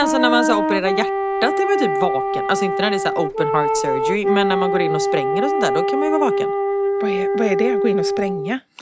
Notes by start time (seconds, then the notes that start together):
0.00 D#4
0.81 G4
3.33 A4
4.18 G4